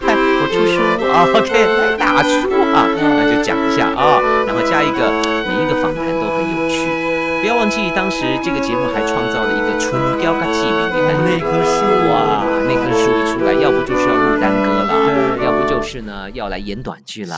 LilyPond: <<
  \new Staff \with { instrumentName = "oboe" } { \time 4/4 \tempo 4 = 121 c''4. d''8 e''4 fis''4 | g''4 e''4 fis''4 e''4 | d''4 e''4 fis''2 | gis''1~ |
gis''2 fis''2 | e''8 fis''2~ fis''8 e''4~ | e''4 b'4 cis''4 b'4 | d''4 e''2 d''4 | }
  \new Staff \with { instrumentName = "violin" } { \time 4/4 g'4 a'8 b'8 c''2 | b'4 a'2. | b'2 cis''4 b'4~ | b'1~ |
b'4 cis''2 b'4~ | b'4 cis''4 b'8 fis'8 gis'4~ | gis'4 b'4 a'4 g'4 | fis'4 b'4 a'8 g'8 fis'4 | }
  \new Staff \with { instrumentName = "clarinet" } { \time 4/4 e'4 f'4 g'4 a'4 | d'4 e'4 d'4 e'4 | fis'4 e'2 dis'4 | e'1~ |
e'2. dis'4 | e'2 dis'4 b4~ | b4 e'2. | d'2 cis'4 a4 | }
  \new Staff \with { instrumentName = "bassoon" } { \time 4/4 c'4 f4 c'4 a4 | b4 cis'4 d'4 cis'4 | b8 a8 gis4 a4 b4 | e2. e'4~ |
e'8 dis'8 cis'8 b8 a2 | gis4 a4 b4 e4~ | e4 gis4 a4 e4 | b8 a8 g4 a4 d4 | }
>>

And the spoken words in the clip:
嗨，我出书啊、o k 来打书啊，嗯那就讲一下啊、然后加一个每一个访谈都很有趣。不要忘记，当时这个节目还创造了一个春娇嘎记名也单哦，那。棵树，哇，那棵哦树一出来，要不就是要录单歌啦，对要不就是呢要来演短剧啦。